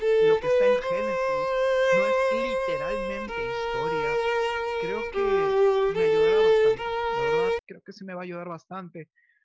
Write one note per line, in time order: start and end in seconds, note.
0.00 0.41 A4
0.42 0.81 B4
0.81 3.27 C5
3.27 5.12 A#4
5.13 5.94 G4
5.94 6.77 A4
6.77 7.59 A#4